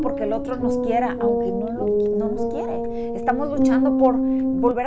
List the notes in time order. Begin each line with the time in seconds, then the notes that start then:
0.00 C#4
0.59 B3
1.18 A#3
1.79 G#3
2.35 A#3
3.56 C4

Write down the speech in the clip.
porque el otro nos quiera, aunque no, lo, no nos quiere. Estamos luchando por volver